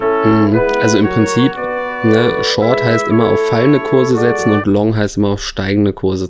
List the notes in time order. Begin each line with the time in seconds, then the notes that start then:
0.00 A3 C#4 E4 A4
0.52 G#3 B3 B4
1.01 F#3 F#4 A#4 C#5
1.55 B3 B4 D5
2.05 A3
2.60 G#3 E4 E5
3.10 A3 A4 C#5
4.11 G#3 F#4 D5
4.38 F#3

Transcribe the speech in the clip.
Mhm. Also im Prinzip, ne, Short heißt immer auf fallende Kurse setzen und Long heißt immer auf steigende Kurse